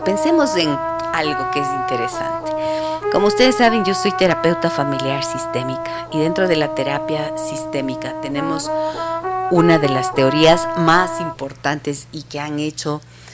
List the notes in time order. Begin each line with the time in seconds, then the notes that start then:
0.00 D#4
0.61 E4
1.23 F#4
2.12 E4
2.42 D#4
3.01 G#4
3.64 F#4
4.27 E4
6.09 D#4
8.33 C#4
8.63 D#4
8.96 E4
9.23 F#4
9.56 G#4
9.83 F#4
10.15 E4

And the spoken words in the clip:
Pensemos en algo que es interesante. Como ustedes saben, yo soy terapeuta familiar sistémica y dentro de la terapia sistémica tenemos una de las teorías más importantes y que han hecho